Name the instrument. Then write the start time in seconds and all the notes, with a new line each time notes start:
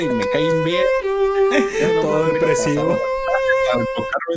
violin
0.00 B4
0.69 C5
1.02 G4
1.72 A4
2.08 B4
2.75 C5